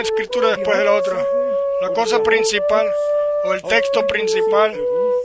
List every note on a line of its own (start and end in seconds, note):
0.00 0.27 A4
0.29 0.54 B4
0.54 2.02 C#5
2.02 2.54 A4
2.54 3.61 D5
3.64 4.15 C#5
4.15 4.69 A4
4.72 5.24 B4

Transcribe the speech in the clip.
escritura después de la otra. La cosa principal o el texto principal